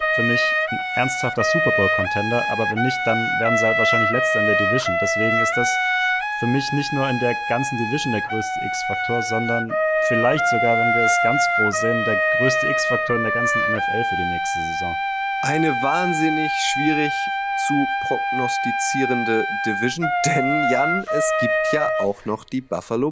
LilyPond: \new Staff \with { instrumentName = "trumpet" } { \time 4/4 \tempo 4 = 87 dis''4 fis''4 dis''4 gis''4 | fis''4 e''4 dis''4 e''4 | fis''4 gis''2. | fis''2 dis''4 f''4~ |
f''4 dis''2 d''4 | g''1~ | g''1~ | g''4 f''4. dis''4. | }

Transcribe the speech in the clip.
für mich ein ernsthafter Super Bowl-Contender. Aber wenn nicht, dann werden sie halt wahrscheinlich letzter in der Division. Deswegen ist das für mich nicht nur in der ganzen Division der größte X-Faktor, sondern vielleicht sogar, wenn wir es ganz groß sehen, der größte X-Faktor in der ganzen NFL für die nächste Saison. Eine wahnsinnig schwierig zu prognostizierende Division, denn Jan, es gibt ja auch noch die Buffalo